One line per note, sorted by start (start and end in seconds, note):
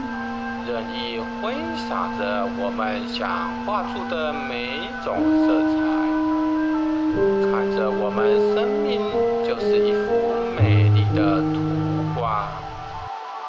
0.00 5.16 A#3
5.16 7.13 D#4
7.15 8.13 G3
8.13 9.11 G#3
9.11 9.59 A#3
9.59 10.06 G#3
10.06 10.56 A#3
10.58 11.07 G#2
11.09 12.08 D#3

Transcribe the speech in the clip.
任意挥洒着我们想画出的每种色彩。看着我们生命就是一幅美丽的图画，